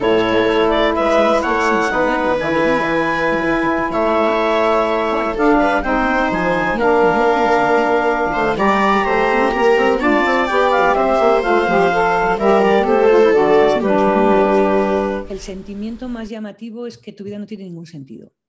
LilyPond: <<
  \new Staff \with { instrumentName = "clarinet" } { \time 4/4 \tempo 4 = 126 cis''4. d''8 e''4 fis''4~ | fis''4 gis''2.~ | gis''16 e''2. f''8.~ | f''16 g''4 gis''4 f''4.~ f''16~ |
f''2 ais''2~ | ais''4 a''4 g''8 f''8 e''4 | f''2 e''8 d''8 c''4 | d''4 b'2. | }
  \new Staff \with { instrumentName = "viola" } { \time 4/4 a'2 b'4 cis''4 | b'1~ | b'16 cis''2. a'8 b'16~ | b'16 c''2 ais'4.~ ais'16~ |
ais'4. c''8 d''4 c''4 | ais'4 d''2 c''4~ | c''2 ais'4 a'4~ | a'4 g'2. | }
  \new Staff \with { instrumentName = "saxophone" } { \time 4/4 e'1 | dis'4 e'2.~ | e'2.~ e'16 d'8.~ | d'16 dis'2 d'4.~ d'16~ |
d'2 g'2~ | g'4 f'4 g'2 | f'8 g'8 a'4 g'4. f'16 e'16 | fis'4 d'2. | }
  \new Staff \with { instrumentName = "bassoon" } { \time 4/4 a,4 a4 gis4 a4 | b4 e2~ e16 e'8.~ | e'16 a2. d'8.~ | d'16 c'4 f4 ais4.~ ais16~ |
ais4. a8 g4 a4 | ais8 c'8 d'8 c'8 b4 c'8 ais8 | a8 f4. g4 a4 | d4 g2. | }
>>